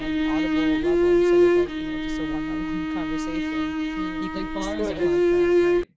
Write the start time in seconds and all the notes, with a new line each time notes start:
0.00 D#4
0.83 F4
1.67 D#4
4.98 F4